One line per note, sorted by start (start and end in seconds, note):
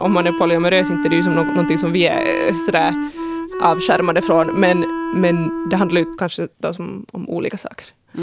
0.00 0.69 E4
0.71 2.07 D4
2.07 2.75 E4
2.75 3.09 D4
3.13 3.47 E4
3.47 4.16 F#4
4.16 6.19 E4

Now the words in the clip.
om man är polyamorös. Inte det är ju som nå- någonting som vi är eh, sådär avskärmade från. Men, men det handlar ju kanske då som, om olika saker.